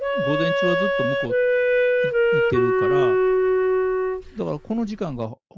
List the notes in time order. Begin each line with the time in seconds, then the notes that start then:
0.00 C#5
1.28 B4
2.12 A#4
2.52 F#4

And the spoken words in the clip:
午前中はずっと向こうい行ってるから、だからこの時間がほ